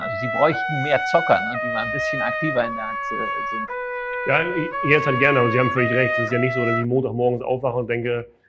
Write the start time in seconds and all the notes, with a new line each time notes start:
0.00 E5
0.51 F#5
1.53 D#5
2.62 C#5
3.68 B4
4.72 C#5
5.76 D#5
6.30 E5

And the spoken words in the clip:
Also Sie bräuchten mehr Zocker, ne? die mal ein bisschen aktiver in der Aktie sind. Ja, jetzt halt gerne, aber Sie haben völlig recht. Es ist ja nicht so, dass ich Montagmorgens aufwache und denke,